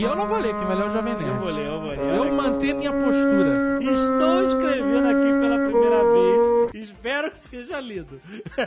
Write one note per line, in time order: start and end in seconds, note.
0.00 1.90 G#3
1.95 2.86 C#3
2.86 3.81 C#4
3.84 4.77 C4
4.77 5.71 C#4
5.71 6.66 A#3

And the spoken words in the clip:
E eu não vou ler, quem vai ler é o Jovem Nerd. Eu vou ler, eu vou ler. Eu manter minha postura. Estou escrevendo aqui pela primeira vez. Espero que seja lido.